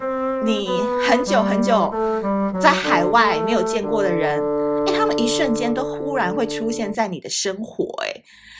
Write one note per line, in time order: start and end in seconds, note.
0.00 0.61 C4
0.65 1.25 B3
1.25 1.89 G3
1.90 2.21 A3
2.21 2.52 G3
2.52 2.82 F#3
2.82 3.13 D3
3.16 3.79 A3
3.81 6.95 D3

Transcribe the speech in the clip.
你很久很久在海外没有见过的人，哎，他们一瞬间都忽然会出现在你的生活，哎，